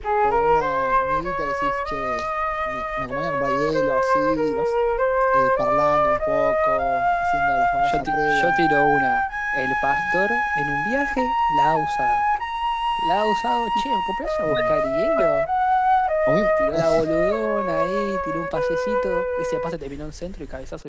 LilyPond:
\new Staff \with { instrumentName = "flute" } { \time 4/4 \tempo 4 = 97 gis'8 ais'8 c''4 cis''4 dis''4~ | dis''4 cis''4 c''4 ais'4 | c''4 d''4 dis''4 f''4~ | f''4 g''2 gis''4~ |
gis''2 ais''4 gis''4 | ais''2. dis''4 | e''4 fis''4 dis''4 e''8 dis''8 | cis''2 b'2 | }